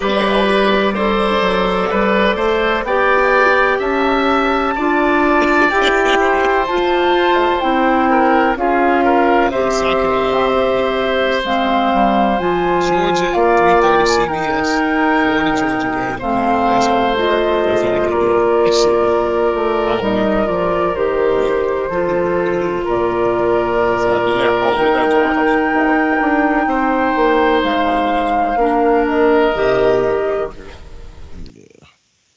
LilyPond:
<<
  \new Staff \with { instrumentName = "flute" } { \time 4/4 \tempo 4 = 63 d''2. g''4 | a''2 g''4 a''4 | g''4 f''4 e''2 | f''4 gis''4 f''8 g''16 gis''16 g''4~ |
g''4 f''4 dis''4 d''4~ | d''4 dis''8 d''8 c''2 | d''2 g''2~ | g''4 f''4. dis''4. | }
  \new Staff \with { instrumentName = "oboe" } { \time 4/4 b'4 c''4 b'8 c''8 d''4 | e''4 d''4. c''4.~ | c''8 ais'8 gis'8 ais'8 c''2~ | c''2 d''4 ais'4~ |
ais'4 c''2 ais'4~ | ais'2. a'4 | ais'1 | c''2 ais'2 | }
  \new Staff \with { instrumentName = "clarinet" } { \time 4/4 g'4 a'2 g'4~ | g'4 f'4 g'4 f'4 | e'4 f'4 g'2 | c'4 f'2 dis'4~ |
dis'4 c'4 f'2~ | f'4 dis'8 f'8 g'4 f'4~ | f'2 dis'2~ | dis'2 d'4 g'4 | }
  \new Staff \with { instrumentName = "bassoon" } { \time 4/4 g4. fis8 g8 a8 b4 | cis'4 d'4 e'4 f'4 | c'4 cis'4 c'2 | gis8 g8 f4 ais4 dis'4~ |
dis'4 a2 ais4~ | ais8 a8 g8 f8 dis4 f4 | ais,2 dis4 dis'8 d'8 | c'8 ais8 gis4 ais4 dis4 | }
>>